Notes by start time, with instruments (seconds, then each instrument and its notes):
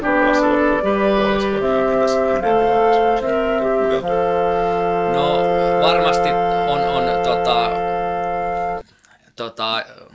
0.00 bassoon B3, clarinet D4, oboe G4, flute D5
0.41 oboe A4
0.81 bassoon G3, clarinet G4, oboe B4
1.60 bassoon C4, oboe C5, flute E5
2.41 bassoon A3, clarinet A4, flute F5
3.20 bassoon C4, clarinet A#4, flute E5
3.61 clarinet G4
4.01 bassoon F3, flute F5
4.07 clarinet A4